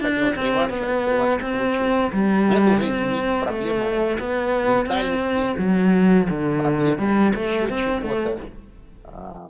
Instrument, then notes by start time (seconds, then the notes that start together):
cello
0.00 D4
0.35 C4
0.69 B3
1.41 C4
2.12 G3
2.80 C4
3.48 A3
4.19 B3
4.86 C4
5.58 F#3
6.29 D3
6.98 G3
7.35 A3
7.69 C4
8.01 A3